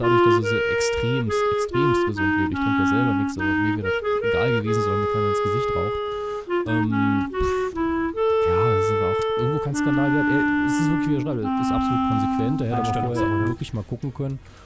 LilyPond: \new Staff \with { instrumentName = "clarinet" } { \time 4/4 \tempo 4 = 142 f'4 ais'2 gis'4 | f'4 dis'4 cis'2 | dis'4 ais'8 gis'8 ais'4 gis'4~ | gis'2.~ gis'16 f'8 dis'16~ |
dis'16 cis'4 fis'4 e'4 a'8.~ | a'2. d'4~ | d'2. c'4~ | c'2 b4 e'4 | }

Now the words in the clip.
dadurch, dass er extremst, extremst gesund lebt. Ich trinke ja selber nichts, aber mir wäre das egal gewesen, solange mir keiner ins Gesicht raucht. Ähm, ja, das ist auch irgendwo kein Skandal wert. Er, es ist wirklich, wie er schreibt, ist absolut konsequent. Er hätte aber vorher ja. wirklich mal gucken können.